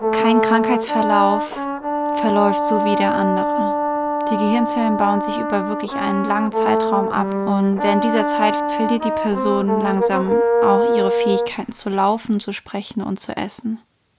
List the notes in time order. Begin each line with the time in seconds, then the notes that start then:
0.00 A3
0.87 D4
1.55 C#4
1.81 D4
5.90 C#4
6.51 A3
7.14 G3
7.77 D4
8.99 D#4
9.34 C4
9.65 A3
9.97 A#3
10.09 C4
10.26 A#3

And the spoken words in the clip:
Kein Krankheitsverlauf verläuft so wie der andere. Die Gehirnzellen bauen sich über wirklich einen langen Zeitraum ab und während dieser Zeit verliert die Person langsam auch ihre Fähigkeiten zu laufen, zu sprechen und zu essen.